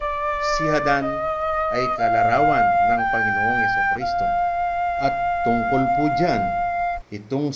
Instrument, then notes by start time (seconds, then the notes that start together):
flute
0.00 D5
1.00 D#5
1.97 F5
2.97 G5
4.00 F5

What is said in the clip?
Si Hadan ay kalarawan ng Panginoong Kristo. At tungkol po dyan, itong